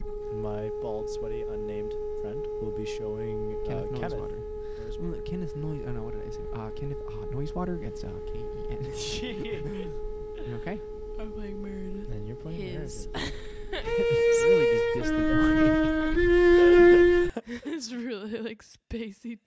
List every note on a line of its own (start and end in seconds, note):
0.00 13.84 G#4
13.85 15.00 A#4
15.00 16.15 D#4
16.15 17.30 F4